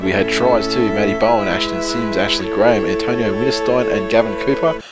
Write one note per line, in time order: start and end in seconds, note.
0.00 1.20 A2
0.00 1.22 C#4
0.00 1.22 A4
0.00 2.39 E5
1.20 2.40 G#3
1.20 4.81 E4
1.20 2.42 B4
2.39 4.81 A3
2.39 4.19 A4
2.39 4.79 C#5
4.19 4.79 B4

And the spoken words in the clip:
we had tries too Matty Bowen, Ashton Sims, Ashley Graham, Antonio Winterstein, and Gavin Cooper.